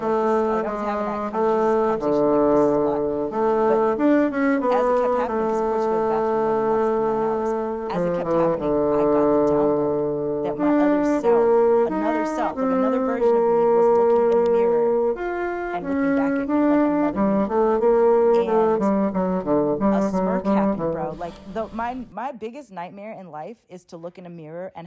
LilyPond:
\new Staff \with { instrumentName = "bassoon" } { \time 4/4 \tempo 4 = 91 a4 gis4 a4 d4~ | d4 a4 d'8 cis'8 b4 | a1 | f8 e8 d2. |
d'4 ais4 dis'4 c'4 | ais2. f'4 | cis'4 d'4 g8 a8 ais4 | a8 g8 fis8 d8 g8 fis8 g8 e8 | }